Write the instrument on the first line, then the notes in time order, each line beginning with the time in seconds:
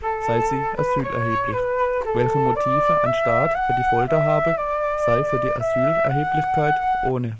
flute
0.02 A4
0.76 B4
1.03 C#5
1.53 B4
2.05 A4
2.55 D5
3.05 E5
3.54 F#5
4.07 E5
4.57 D5
5.59 E5
6.08 F#5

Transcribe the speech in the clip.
sei sie asylerheblich. Welche Motive ein Staat für die Folter habe, sei für die Asylerheblichkeit ohne